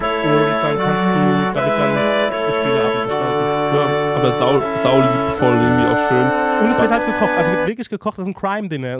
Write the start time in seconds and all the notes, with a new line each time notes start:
0.00 A3 E4 A4 C#5
0.75 F#3 F#4 D5
1.51 G#3 B4 E5
1.59 E4
1.94 D5
2.30 A3 A4 C#5
3.08 D3 F#4 D5
4.59 C#4 E4 E5
5.37 D4 F#5
6.15 C4
6.92 B3 B4 G#5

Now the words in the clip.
Und dann kannst du damit dann einen Spieleabend gestalten. Ja, aber sau, sau liebevoll und irgendwie auch schön. Und es Wa- wird halt gekocht, also wird wirklich gekocht, das ist ein Crime-Dinner.